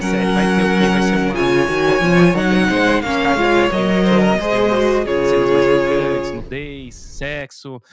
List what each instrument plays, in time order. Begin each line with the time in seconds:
0.00 cello F#3, viola C#4, violin A#4 F#5
1.33 cello C#3, viola F4, violin C#5 G#5
1.67 cello D#3, viola F#4
2.00 cello F3, viola F4
2.35 cello F#3, viola D#4, violin F#5
2.68 cello G#3, violin C5
3.01 cello A#3, viola C#4, violin C#5 F5
3.35 cello G#3, viola F4
3.71 cello F#3, viola A#4, violin D#5
4.03 violin C5
4.19 violin A#4
4.39 cello G#3, viola G#4, violin C5
4.71 viola F#4
5.04 cello C#3, viola F4, violin G#4 C#5